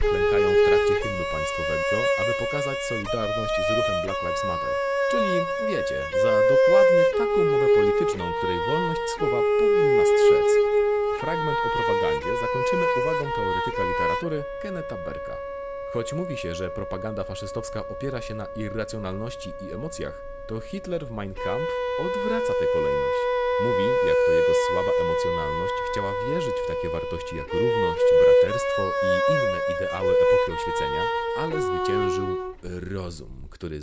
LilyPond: \new Staff \with { instrumentName = "violin" } { \time 4/4 \tempo 4 = 59 gis'4 cis''2 dis''4 | cis''2 c''4 gis'4 | ais'4 gis'2 ais'4 | b'4 ais'8 b'8 cis''2~ |
cis''1~ | cis''4 b'2.~ | b'2. ais'8 b'8 | cis''4. b'8 ais'4 fis'4 | }